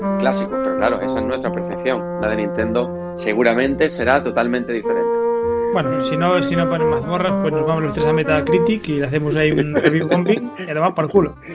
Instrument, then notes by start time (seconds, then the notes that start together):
bassoon
0.00 G3
0.49 C4
0.98 C3
1.44 F3
4.82 A#3
5.81 C4
6.29 C#4
6.51 C4
6.77 A#3
7.00 G#3
7.26 G3
7.50 D#3
7.72 G#3
7.96 A#3
8.23 C#4
8.45 A#3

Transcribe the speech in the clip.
clásico, pero claro, esa es nuestra percepción, la de Nintendo seguramente será totalmente diferente. Bueno, si no, si no ponen mazmorras, pues nos vamos los tres a Metacritic y le hacemos ahí un review bombing y damos por culo.